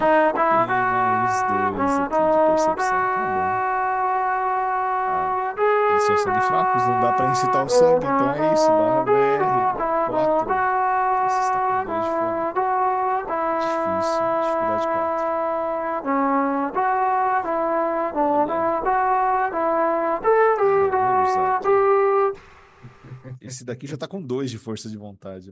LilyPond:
\new Staff \with { instrumentName = "trombone" } { \time 4/4 \tempo 4 = 86 dis'8 e'8 fis'4. cis'8 dis'4 | fis'1 | gis'4 fis'2 b8 cis'8 | dis'4 gis'8 fis'8 e'8 dis'8 fis'4~ |
fis'4 e'4 fis'4 e'4~ | e'2. cis'4 | fis'4 e'4 d'8 e'8 fis'4 | e'4 a'8 g'8 fis'4 g'4 | }